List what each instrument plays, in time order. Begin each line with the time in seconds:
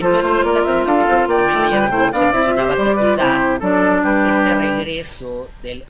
0.00 bassoon F3, clarinet F4, oboe A4, flute C5
0.22 bassoon A3, oboe C5
0.43 bassoon A#3, oboe A#4, flute D5
0.64 bassoon C4, flute E5
0.85 bassoon D4, oboe A4, flute F5
1.08 bassoon C4
1.27 bassoon A#3, oboe D5, flute G5
1.53 bassoon A3
1.70 bassoon G3, oboe B4
1.90 bassoon A3, clarinet E4, oboe C5
2.12 bassoon B3, clarinet D4, oboe D5, flute F5
2.32 bassoon C4, clarinet E4, flute E5
2.46 clarinet F4
2.56 clarinet G4, oboe C5
2.77 bassoon G3, flute D5
2.96 clarinet F4, oboe B4
3.16 bassoon C3, clarinet E4, oboe G4, flute C5
3.59 bassoon F#3, clarinet D4, oboe A4, flute D5
4.02 bassoon G3, oboe G4, flute B4